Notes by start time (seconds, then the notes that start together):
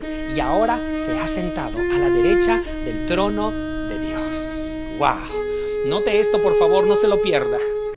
0.02 D#4
1.76 F4
2.65 D#4
5.29 G#4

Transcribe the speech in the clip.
Y ahora se ha sentado a la derecha del trono de Dios. ¡Wow! Note esto, por favor, no se lo pierda.